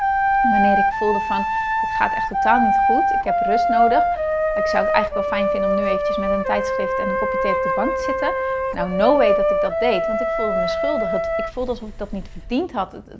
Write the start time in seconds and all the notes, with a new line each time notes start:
0.00 G5
0.91 A5
2.32 G5
3.25 F5
4.15 D#5
5.10 D5
6.44 C5
8.77 D5
9.68 E5